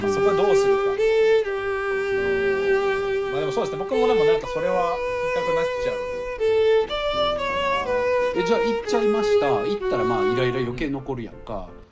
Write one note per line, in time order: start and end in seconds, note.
0.00 0.97 G4
0.97 1.44 A4
1.44 3.90 G4
3.92 4.41 A4
4.43 6.38 B4
6.38 6.87 A4
6.89 7.37 D5
7.37 7.86 C#5
7.86 8.34 B4
8.34 8.83 A#4
8.85 9.80 G#4
9.80 10.78 F#4